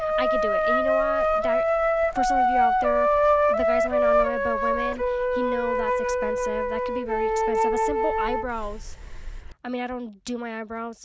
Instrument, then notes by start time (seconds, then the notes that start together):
flute
0.00 D#5
1.41 E5
2.13 F#5
2.83 D5
3.53 E5
3.91 D5
4.24 C#5
4.97 B4
7.07 A4